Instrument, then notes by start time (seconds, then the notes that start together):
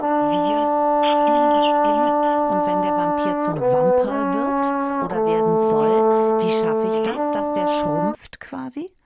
trombone
0.00 D4
3.56 B3
4.07 C#4
5.12 A3
7.14 D4